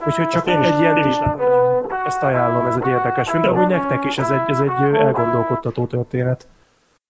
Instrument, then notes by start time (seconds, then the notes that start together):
trombone
0.00 E4
0.46 D4
1.37 B3
1.90 F#4
2.34 E4
2.83 F#4
3.27 E4
3.54 D4
3.70 C#4
4.20 E4
4.67 F#4
4.91 A3
5.16 E4